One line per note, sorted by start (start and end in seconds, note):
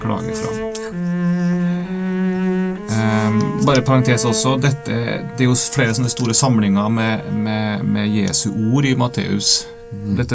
0.00 0.91 A3
0.91 1.83 F3
1.83 2.76 F#3
2.77 3.69 G#3
3.73 4.62 A3
4.62 10.16 A#3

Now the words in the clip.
klage fram. Um, bare parentes også, dette, det er jo flere sånne store samlinger med, med, med Jesu ord i Matteus. Dette